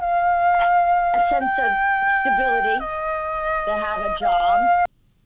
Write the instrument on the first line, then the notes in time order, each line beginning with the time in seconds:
flute
0.00 F5
1.40 G5
2.79 D#5
4.20 F5